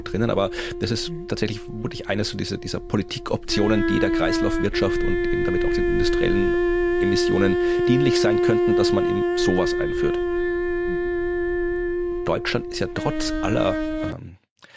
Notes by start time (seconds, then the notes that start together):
0.00 F4
3.50 E4
4.72 F4
12.95 D#4